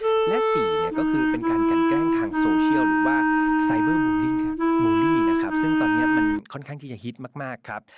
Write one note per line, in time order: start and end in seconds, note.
0.00 0.91 A4
0.91 1.36 D#4
1.40 2.29 E4
2.29 4.56 D#4
4.56 5.47 E4
5.47 6.38 D#4